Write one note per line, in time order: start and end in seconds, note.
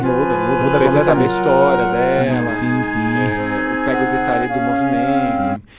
0.00 1.12 F3
0.00 2.22 F4
0.00 1.12 B4
0.00 1.14 G#5
1.12 2.25 F#3
1.12 2.23 A#4
1.12 2.22 F#5
2.22 3.36 G#3
2.22 4.49 D#4
2.22 5.56 G#4
2.22 3.89 G#5
3.36 4.47 C4
3.91 4.47 F#5
4.47 5.56 C#4
4.47 5.02 C#4
4.47 5.56 F5
5.02 5.56 C4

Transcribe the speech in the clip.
Muda, muda. Muda você sabe a completamente. história dela. Sim, sim, sim. é, pega o detalhe do movimento. Sim.